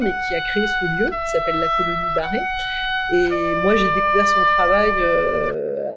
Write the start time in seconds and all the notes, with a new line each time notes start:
0.00 F#5
1.11 E5
2.22 F#5
3.30 D5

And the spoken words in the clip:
mais qui a créé ce lieu qui s'appelle la colonie Barré. Et moi, j'ai découvert son travail euh,